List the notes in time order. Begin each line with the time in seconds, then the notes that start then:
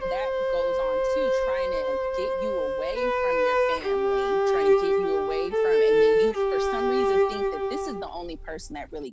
0.00 C5
2.95 B4
3.83 G4
5.50 A4
6.34 G4